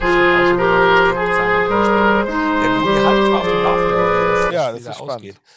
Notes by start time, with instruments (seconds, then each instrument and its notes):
0.00 bassoon F3, clarinet F4, oboe G#4, flute C5
0.57 clarinet G4, oboe A#4
1.15 oboe G#4, clarinet G#4
1.69 bassoon G3, oboe A#4
2.25 bassoon G#3, clarinet D#4, oboe C5
2.83 bassoon G3, clarinet G4
3.39 bassoon F3, clarinet G#4, flute D5
3.97 oboe B4